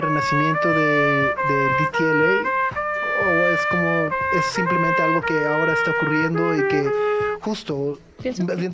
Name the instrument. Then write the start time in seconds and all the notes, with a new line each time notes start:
trumpet
0.00 C#5
0.54 D5
1.36 C5
1.93 A#4
2.43 C5
2.75 D5
4.10 C5
4.54 A#4
4.65 C5
5.22 A#4
6.34 G#4
6.57 G4
6.85 G#4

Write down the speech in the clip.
renacimiento de, del DTLA. O es como, es simplemente algo que ahora está ocurriendo y que justo bien